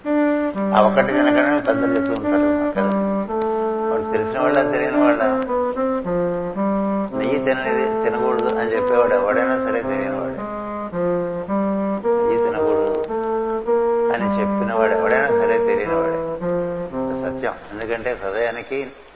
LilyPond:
\new Staff \with { instrumentName = "bassoon" } { \time 4/4 \tempo 4 = 110 d'4 g4 d'4 cis'4 | d'4 g4 a2 | d4 d'8 c'8 b8 c'8 f4 | g4 c4 a2 |
b4 c'4 c4 gis4 | f4 g4 ais4 dis4 | a4 ais4 g4 a4 | ais4 e4 f4 c4 | }